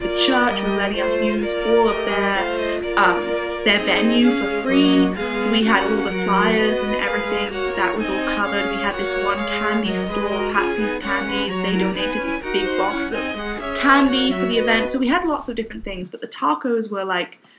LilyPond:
<<
  \new Staff \with { instrumentName = "violin" } { \time 4/4 \tempo 4 = 128 d''4 dis''4 c''4 d''4 | dis''4 f''8 dis''8 d''2 | dis''4 f''4 dis''4 f''4 | fis''2 dis''4 f''4 |
fis''8 ais''8 gis''4 f''4 fis''4 | f''4 dis''4. gis''4 fis''8~ | fis''8 ais''4 gis''4 fis''4. | gis''8 fis''8 e''4 fis''8 e''8 dis''4 | }
  \new Staff \with { instrumentName = "violin" } { \time 4/4 ais'2 c''4 ais'4~ | ais'4 c''4 ais'2 | gis'2 fis'4 gis'4 | fis'4 ais'4 b'2 |
cis''4 dis''4 cis''2~ | cis''4. b'8 ais'8 gis'4 cis''8 | b'8 cis''8 ais'8 b'4 ais'8 c''8 cis''8 | dis''4 cis''2 b'4 | }
  \new Staff \with { instrumentName = "viola" } { \time 4/4 f'4 g'4 f'2 | g'4 f'2. | dis'4 cis'8 gis8 ais4 b4 | cis'4 fis'2 gis'4 |
fis'8 f'8 dis'4 gis'4 fis'4 | gis'4 ais'8 gis'8 fis'8 f'8 dis'8 cis'8~ | cis'8 fis'8 e'8 dis'8 e'8 fis'4 e'8 | dis'8 gis'4. fis'2 | }
  \new Staff \with { instrumentName = "cello" } { \time 4/4 ais4 g4 a4 ais4 | a8 g8 a4 ais2 | c'4 cis'4 fis4 gis4 | ais4 fis4 b4 ais8 gis8 |
ais4 c'4 cis'4 ais4 | gis4 fis8 gis4 cis'8 b8 ais8 | gis8 fis4 b8 cis'8 dis'4 cis'8 | c'8 gis8 cis'8 b8 ais8 fis8 b4 | }
>>